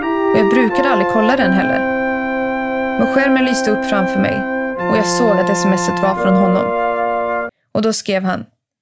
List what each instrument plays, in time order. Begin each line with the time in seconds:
0.00 tuba E4, horn G4, trombone G4, trumpet A#5
0.68 tuba F4, trombone F4, horn C5, trumpet A5
1.37 tuba C4, trombone E4, trumpet G5
4.75 tuba F3, trombone F4, trumpet A5
6.16 tuba A#3, horn D5, trumpet F5